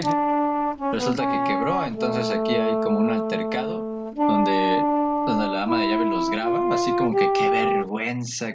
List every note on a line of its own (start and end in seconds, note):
0.00 0.75 D4
0.75 0.94 C#4
0.96 1.14 B3
1.14 1.89 C#4
1.90 4.12 A3
4.12 5.62 D4
5.62 6.38 E4
6.39 7.09 F4
7.09 7.84 G4